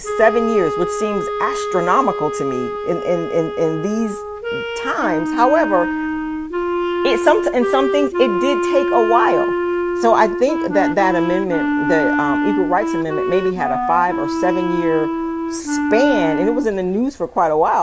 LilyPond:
\new Staff \with { instrumentName = "clarinet" } { \time 4/4 \tempo 4 = 115 gis'1~ | gis'1~ | gis'8 ais'4 dis'2~ dis'8~ | dis'8 f'2 g'4 f'8~ |
f'1 | e'8 d'8 e'4 d'2~ | d'8 e'8 fis'4 b4 e'4~ | e'2 d'2 | }